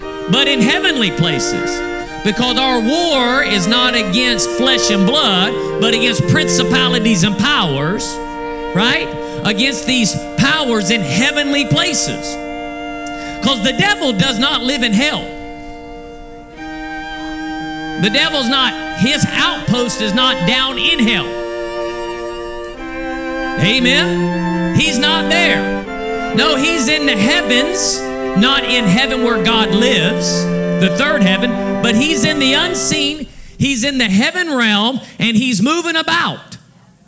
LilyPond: <<
  \new Staff \with { instrumentName = "violin" } { \time 4/4 \tempo 4 = 58 dis''4 f''4 g''4 f''8 dis''8 | d''4 c''2 ais'4~ | ais'4. f''2~ f''8~ | f''1 |
g''2. a''4 | ais''2 g''4 a''4 | g''4 f''8 e''8 d''4 e''4~ | e''4 d''2 e''4 | }
  \new Staff \with { instrumentName = "violin" } { \time 4/4 ais'2. c''4 | ais'2 a'4 ais'4~ | ais'1~ | ais'1~ |
ais'2. c''4 | d''2 c''2 | b'4 a'4. g'4. | a'2 g'2 | }
  \new Staff \with { instrumentName = "viola" } { \time 4/4 g'4 f'4 dis'4 c'4 | f'4 g'4 f'8 dis'8 d'4~ | d'1~ | d'1 |
dis'1 | f'2 e'4 f'8 e'8 | d'4 c'4 d'4 c'4~ | c'2 b4 g4 | }
  \new Staff \with { instrumentName = "cello" } { \time 4/4 dis'4 d'4 dis'4 a4 | ais4 dis4 f4 ais4~ | ais1~ | ais1 |
dis'4 dis4 dis'8 d'8 c'4 | ais2 c'4 f4 | g4 a4 b4 c'8 b8 | a8 g8 f4 g4 c4 | }
>>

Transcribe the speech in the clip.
but in heavenly places. Because our war is not against flesh and blood, but against principalities and powers, right? Against these powers in heavenly places. Because the devil does not live in hell. The devil's not, his outpost is not down in hell. Amen? He's not there. No, he's in the heavens, not in heaven where God lives, the third heaven, but he's in the unseen, he's in the heaven realm, and he's moving about,